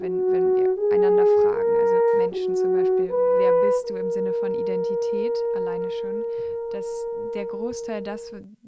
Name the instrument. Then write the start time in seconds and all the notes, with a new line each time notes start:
horn
0.00 F#4
0.77 G#4
1.53 A#4
2.31 F#4
3.08 B4
3.83 A#4